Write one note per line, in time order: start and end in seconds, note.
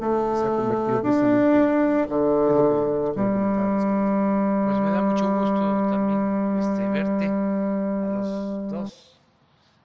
0.00 1.02 A3
1.02 2.07 D4
2.08 3.13 D3
3.15 8.89 G3